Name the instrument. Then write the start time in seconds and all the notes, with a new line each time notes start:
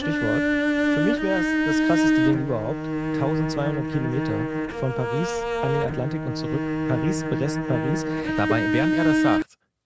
cello
0.00 D4
1.17 D#4
2.34 D#3
4.71 A#3
5.89 D#3
8.24 D#4